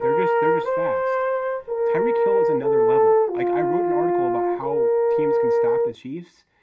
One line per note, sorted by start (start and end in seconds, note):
0.00 0.64 A#4
0.64 1.63 C5
1.67 2.62 A#4
2.62 3.28 A4
3.28 4.59 F4
4.62 5.93 A#4